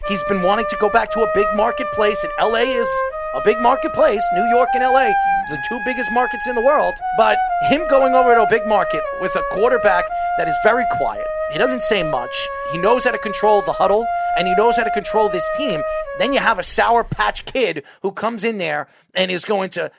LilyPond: \new Staff \with { instrumentName = "flute" } { \time 4/4 \tempo 4 = 116 d''2 dis''4 d''4~ | d''4 c''4 dis''2 | f''4 g''4. gis''4.~ | gis''4. fis''4 f''8 dis''8 f''8~ |
f''8 dis''4 cis''4 dis''4 f''8~ | f''4. dis''2 cis''8~ | cis''2~ cis''8 dis''8 f''4~ | f''4 dis''2 cis''4 | }